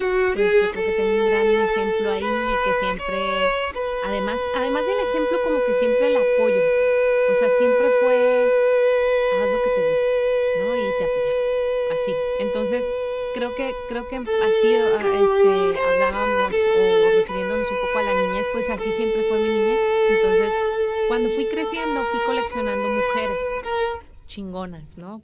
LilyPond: \new Staff \with { instrumentName = "violin" } { \time 4/4 \tempo 4 = 80 fis'8 gis'8 a'2 b'4 | cis''4 b'2.~ | b'1~ | b'1~ |
b'2. a'4 | g'4 c''8 b'8 a'4 b'4~ | b'4 a'2.~ | a'4 ais'4 b'4. ais'8 | }